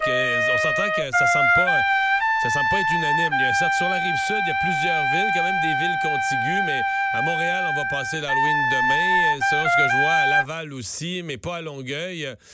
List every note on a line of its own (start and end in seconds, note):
0.00 1.07 D#5
1.12 1.66 F5
1.66 2.20 G5
2.20 3.30 A5
3.30 8.25 G5
8.26 9.36 A5
9.40 9.64 G5
9.64 9.89 F5
9.89 10.44 G5